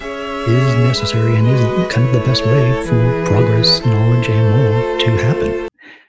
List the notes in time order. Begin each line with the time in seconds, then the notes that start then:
0.00 C#4 G#4 C#5 E5
0.95 G#3 B4
1.42 F#4 D#5
1.90 A3 E4 C#5
2.40 A4
2.84 E3 G#4 B4
3.81 A3 A4 C5
4.77 F4